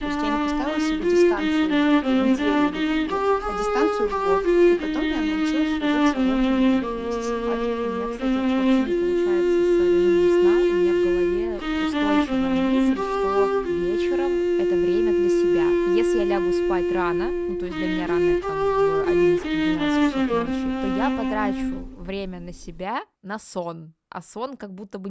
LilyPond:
\new Staff \with { instrumentName = "viola" } { \time 4/4 \tempo 4 = 88 d'4 dis'8 f'8 dis'8 d'8 c'8 d'8 | dis'8 g'8 gis'4 g'8 f'8 dis'4~ | dis'8 d'8 c'4 ais2 | c'4 f'2.~ |
f'4 dis'8 d'8 c'4 g'4 | f'1~ | f'2 dis'8 f'8 g'4 | f'8 dis'8 d'8 c'16 ais16 c'2 | }